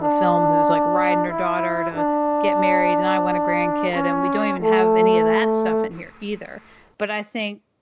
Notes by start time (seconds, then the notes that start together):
0.00 D4
1.29 E4
1.94 D4
3.94 C#4
4.59 A3